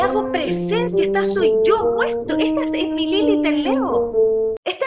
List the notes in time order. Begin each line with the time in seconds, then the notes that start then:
0.00 C4
0.45 F3
0.91 G3
1.39 A3
1.80 A#3
2.28 D#4
3.19 D4
3.64 C4
3.89 A#3
4.12 A3